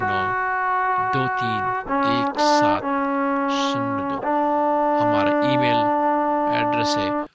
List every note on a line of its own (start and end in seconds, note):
0.00 1.85 F#4
1.87 2.34 C#4
2.36 2.81 D4
2.81 4.22 C#4
4.23 7.27 D4